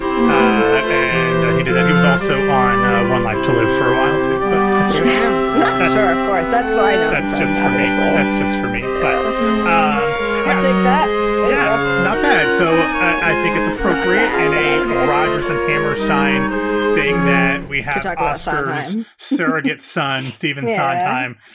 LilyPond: <<
  \new Staff \with { instrumentName = "oboe" } { \time 4/4 \tempo 4 = 109 c''2. f''4 | d''2 c''2 | d''4 e''2. | fis''4 g''2. |
dis''2 f''4 dis''4~ | dis''4 f''4 fis''4 gis''4~ | gis''4 fis''4 f''4 dis''4 | cis''4 dis''8 cis''8 c''4 cis''4 | }
  \new Staff \with { instrumentName = "viola" } { \time 4/4 g'4 a'8 b'8 c''2~ | c''4 b'4 g'2~ | g'1 | a'4 b'2. |
c''2 cis''2 | c''4 cis''8 c''8 ais'4 dis''8 cis''8 | c''4 ais'4 gis'8 ais'8 c''4 | ais'2 gis'2 | }
  \new Staff \with { instrumentName = "clarinet" } { \time 4/4 e'4. f'8 g'4 a'4 | g'4. f'8 e'2 | b4 c'2.~ | c'4 d'2. |
g'4 gis'4 ais'2 | gis'2 fis'8 f'8 dis'4 | f'8 dis'8 cis'8 dis'8 f'2~ | f'4 dis'2 cis'4 | }
  \new Staff \with { instrumentName = "cello" } { \time 4/4 c'8 b8 a4 e4 f4 | g2 c2 | g4 c'4 c4 c'8 b8 | a4 g2. |
c'2 ais8 gis8 fis4 | gis4 cis4 dis'8 cis'8 c'8 ais8 | gis4 ais8 c'8 cis'8 c'8 ais8 a8 | ais8 gis8 g4 gis4 f4 | }
>>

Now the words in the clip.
Mhm. Uh, and uh, he did that. He was also on uh, One Life to Live for a while too. But that's There just, we. No, That's- sure, of course. That's what I know. that's from, just for obviously. me. That's just for me. But Yeah. um, I'll take that. There yeah, you go. not bad. So uh, I think it's appropriate in a. Rodgers and Hammerstein thing that we have Oscar's surrogate son, Stephen Yeah, Sondheim,